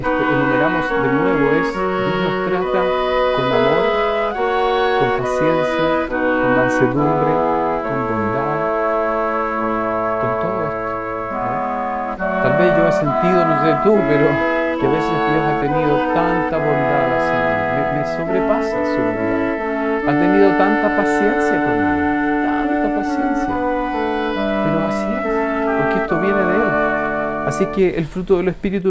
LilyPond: <<
  \new Staff \with { instrumentName = "flute" } { \time 4/4 \tempo 4 = 69 b'4 cis''2 dis''4 | e''4 fis''4 dis''4 b'4 | gis'4 cis''2.~ | cis''2 d''4 e''4~ |
e''4 fis''2 e''4~ | e''2. fis''4~ | fis''1 | e''2 d''2 | }
  \new Staff \with { instrumentName = "oboe" } { \time 4/4 fis'4. gis'8 ais'4 b'4~ | b'4 cis''4 b'4 fis'4 | e'1~ | e'2 fis'4 e'4 |
gis'4 cis''4 b'8 a'8 gis'4~ | gis'4 a'2.~ | a'2. b'4~ | b'4 a'8 g'8 fis'2 | }
  \new Staff \with { instrumentName = "clarinet" } { \time 4/4 dis'4 cis'4 fis'2 | gis'4 fis'4. e'8 dis'4 | b4 a2.~ | a4 b4 a4 b4 |
e'2 dis'4 b4~ | b4 cis'8 d'8 e'8 cis'8 d'4~ | d'1~ | d'4 cis'4 a2 | }
  \new Staff \with { instrumentName = "bassoon" } { \time 4/4 b4 ais4 fis4 b4 | ais8 gis8 ais4 b4 b,4 | e4 a2 a,4~ | a,4 gis4 fis4 gis4 |
cis'8 b8 a4 b4 e4~ | e4 a8 b8 cis'8 a8 d'4 | d2 d'8 cis'8 b8 a8 | g4 a4 d2 | }
>>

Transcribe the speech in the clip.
este, enumeramos de nuevo, es Dios nos trata con amor, con paciencia, con mansedumbre, con bondad, con todo esto, ¿no? Tal vez yo he sentido, no sé tú, pero que a veces Dios ha tenido tanta bondad hacia mí, me, me sobrepasa su bondad. Ha tenido tanta paciencia conmigo, tanta paciencia. Pero así es, porque esto viene de Él. Así que el fruto del Espíritu